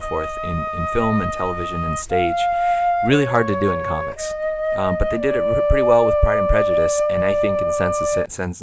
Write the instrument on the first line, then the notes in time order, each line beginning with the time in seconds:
flute
0.00 D#5
2.09 F5
3.10 C#5
4.15 D#5
5.18 D5